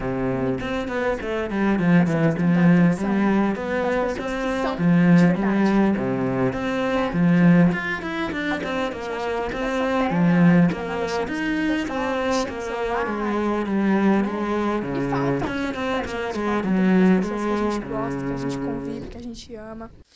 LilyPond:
\new Staff \with { instrumentName = "cello" } { \time 4/4 \tempo 4 = 101 c4 c'8 b8 a8 g8 f8 e8 | f4 g4 b4 c'4 | f4 g4 c4 c'4 | f4 f'8 e'8 d'8 c'8 ais4 |
c'4 f4 ais4 dis'4 | c'4 ais4 gis4 g4 | gis4 cis4 cis'8 c'8 ais8 gis8 | fis4 gis4 cis2 | }